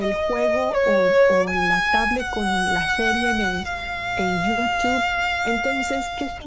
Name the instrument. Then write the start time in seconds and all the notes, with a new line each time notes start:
violin
0.00 D#5
0.74 C#5
1.46 G#5
2.19 F#5
3.65 F5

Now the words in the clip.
el juego o, o, la tablet con la serie en, el, en YouTube, entonces, ¿qué está